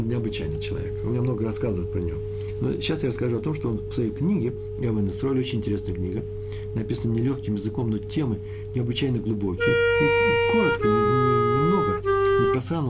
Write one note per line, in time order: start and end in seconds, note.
0.00 9.58 G#4
9.58 10.78 A#4
10.79 11.99 G#4
12.03 12.58 G4